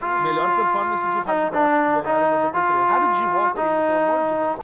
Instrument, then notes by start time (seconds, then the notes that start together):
trombone
0.01 F4
1.26 D#4
1.53 D4
2.04 D#4
2.53 F4
3.56 D#4